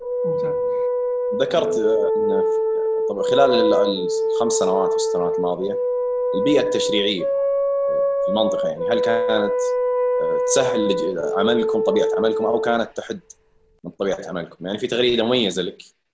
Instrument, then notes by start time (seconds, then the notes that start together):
horn
0.00 B4
1.57 A4
3.16 B4
3.95 A4
5.60 B4
7.17 C#5
8.77 B4
11.19 A4